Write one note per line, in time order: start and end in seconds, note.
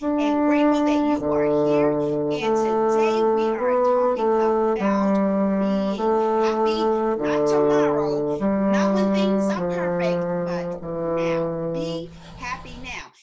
0.00 1.19 D4
1.19 2.39 D3
2.40 3.57 A3
3.57 4.16 B3
4.16 4.76 A3
4.78 5.97 G3
5.97 7.17 A3
7.18 8.38 D3
8.39 9.56 G3
9.56 10.76 F3
10.81 12.01 E3